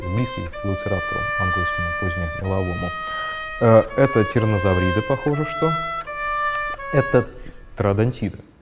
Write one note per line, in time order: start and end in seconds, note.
0.00 0.48 C5
0.52 2.43 D5
2.43 3.87 D#5
3.89 4.34 C#5
4.34 5.30 C5
5.32 6.04 E5
6.05 6.77 D5
6.77 7.25 C#5